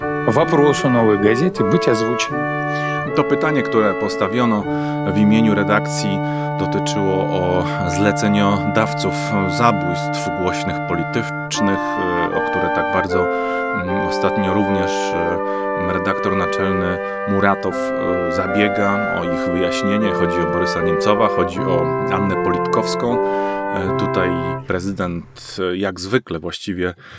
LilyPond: <<
  \new Staff \with { instrumentName = "trumpet" } { \time 4/4 \tempo 4 = 78 d''2 cis''4 d''4 | e''2 fis''2~ | fis''2 f''2~ | f''2. a''4 |
g''4 f''4 g''2 | d''2. e''4 | f''4 e''4 d''2 | c''2 b'4 c''4 | }
  \new Staff \with { instrumentName = "horn" } { \time 4/4 a'1~ | a'1~ | a'1~ | a'2. d''4~ |
d''4 c''2 b'4~ | b'2. c''4 | d''4 c''2 b'4 | g'4 a'4 g'2 | }
  \new Staff \with { instrumentName = "trombone" } { \time 4/4 fis'2 e'4 fis'4 | cis'2 d'2~ | d'1~ | d'2. f'4 |
d'4 c'4 d'2~ | d'4 g'2.~ | g'2 a'4 g'8 f'8 | e'4 f'8 e'8 d'4 e'4 | }
  \new Staff \with { instrumentName = "tuba" } { \time 4/4 d8 e8 fis8 g8 a4 d4 | a2 d2~ | d1~ | d2. d'4 |
ais4 a4 g2~ | g2. c'4 | b4 c'4 f4 g4 | c4 f4 g4 c4 | }
>>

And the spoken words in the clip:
вопросу новой газете быть озвученным. To pytanie, które postawiono w imieniu redakcji, dotyczyło o zleceniodawców zabójstw głośnych politycznych, o które tak bardzo mm, ostatnio również e, redaktor naczelny Muratow e, zabiega, o ich wyjaśnienie. Chodzi o Borysa Niemcowa, chodzi o Annę Politkowską. E, tutaj prezydent, jak zwykle właściwie